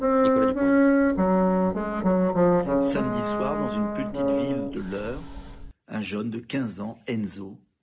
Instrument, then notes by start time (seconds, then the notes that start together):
bassoon
0.00 C4
0.54 C#4
1.16 F#3
1.74 G#3
2.03 F#3
2.34 F3
2.64 C#3
2.93 G#3
4.12 C#3